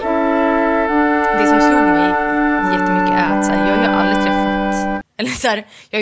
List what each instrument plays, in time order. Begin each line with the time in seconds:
0.00 bassoon C#4, clarinet E4, oboe A4, flute E5
0.87 bassoon D4, clarinet D4, flute F#5
2.61 bassoon F#3, flute A5
3.26 bassoon G3, oboe B4, flute G5